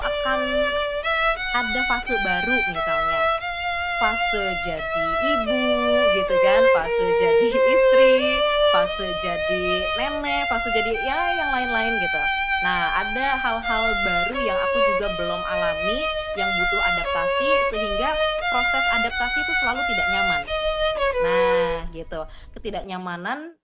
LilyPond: \new Staff \with { instrumentName = "violin" } { \time 4/4 \tempo 4 = 88 d''4. e''8 fis''4 g''4 | e''4 f''2 e''4 | d''4~ d''16 c''8. ais'4 c''4 | d''4 dis''2 f''4 |
g''1 | f''4 cis''4 dis''2 | f''4 cis''4 dis''4 f''4 | fis''4 f''4 dis''8. cis''16 b'4 | }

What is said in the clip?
akan ada fase baru misalnya, fase jadi ibu gitu kan, fase jadi istri, fase jadi nenek, fase jadi ya yang lain-lain gitu. Nah ada hal-hal baru yang aku juga belum alami, yang butuh adaptasi sehingga proses adaptasi itu selalu tidak nyaman. Nah gitu, ketidaknyamanan,